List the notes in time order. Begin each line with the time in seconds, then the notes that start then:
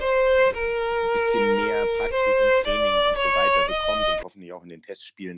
0.00 C5
0.54 A#4
2.11 C5
2.64 D5
3.16 C#5
3.67 D#5